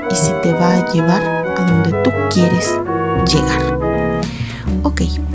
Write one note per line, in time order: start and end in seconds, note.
0.00 0.50 A#3
0.00 0.47 E4
0.00 0.49 C#5
0.00 0.96 F#5
0.49 0.95 B3
0.49 0.96 D#4
0.49 1.67 B4
0.95 1.42 E3
0.95 1.20 E4
0.95 1.43 G#5
1.23 1.45 D#4
1.42 1.90 F#3
1.42 1.89 C#4
1.42 1.90 F#5
1.67 1.89 A#4
1.89 2.11 G#3
1.89 2.13 B3
1.89 2.37 G#4
1.89 2.34 E5
2.11 2.35 A#3
2.11 2.37 C#4
2.34 2.85 B3
2.34 2.62 D#4
2.34 2.58 F#4
2.34 2.82 D#5
2.58 2.85 E4
2.58 2.82 G#4
2.84 3.32 E3
2.84 3.79 F#4
2.84 3.33 A#4
2.84 3.32 C#5
3.32 3.79 D#3
3.32 3.80 B4
3.32 4.27 B4
3.79 4.26 E3
3.79 4.27 G#4
3.79 4.28 D#5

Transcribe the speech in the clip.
y si te va a llevar a donde tú quieres llegar. Ok,